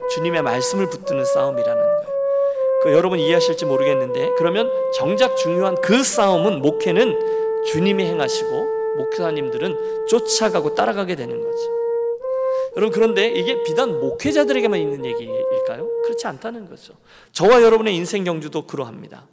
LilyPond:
\new Staff \with { instrumentName = "horn" } { \time 4/4 \tempo 4 = 118 b'2 cis''4 d''4 | cis''4 c''4 b'4 c''4 | b'4 c''2. | d''4 a'2.~ |
a'1~ | a'2 ais'2 | c''4 ais'2. | gis'4. ais'8 c''4 ais'4 | }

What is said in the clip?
주님의 말씀을 붙드는 싸움이라는 거예요. 그 여러분 이해하실지 모르겠는데 그러면 정작 중요한 그 싸움은 목회는 주님이 행하시고 목사님들은 쫓아가고 따라가게 되는 거죠. 여러분 그런데 이게 비단 목회자들에게만 있는 얘기일까요? 그렇지 않다는 거죠. 저와 여러분의 인생 경주도 그러합니다.